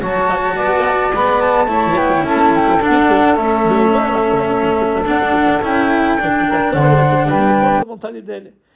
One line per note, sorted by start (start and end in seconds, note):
0.00 0.56 F#3
0.00 1.12 F#4
0.00 0.55 C#5
0.00 1.14 A5
0.55 1.12 B3
0.55 1.67 D5
1.13 1.65 G#3
1.13 1.67 B3
1.13 1.40 B5
1.40 1.96 A5
1.65 1.93 A3
1.65 2.79 E4
1.65 2.25 C#5
1.94 2.22 B3
1.94 2.24 G5
2.23 2.79 C#4
2.23 6.46 A4
2.23 2.53 A5
2.54 2.82 G5
2.81 3.36 D4
2.81 3.37 D4
2.81 3.36 F#5
3.36 5.03 A3
3.36 5.04 C#4
3.36 5.04 E5
5.03 5.59 D4
5.03 5.61 D4
5.03 5.62 F#5
5.62 6.18 C#4
5.62 6.18 E4
5.62 6.73 G5
6.18 6.73 D4
6.18 7.83 D4
6.47 6.75 A#4
6.73 7.29 D3
6.73 7.27 C5
6.73 7.29 F#5
7.27 7.83 G3
7.27 7.83 B4
7.27 7.83 G5